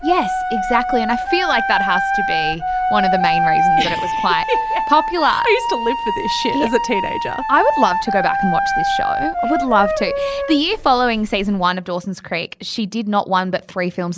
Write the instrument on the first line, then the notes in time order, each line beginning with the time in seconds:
flute
0.00 F#5
1.26 G5
2.59 F#5
3.19 G5
3.84 A5
5.15 A#5
7.39 A5
8.05 G5
9.33 F5
9.67 D#5
9.97 C#5